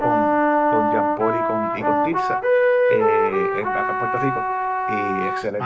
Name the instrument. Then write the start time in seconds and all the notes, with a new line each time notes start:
trombone
0.00 D4
1.19 E4
1.80 D4
2.13 F#4
2.43 B4
3.00 A4
3.32 G4
3.64 F#4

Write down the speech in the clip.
con, con Jean Paul y con, y con Tilsa, eh, acá en Puerto Rico. Y excelente.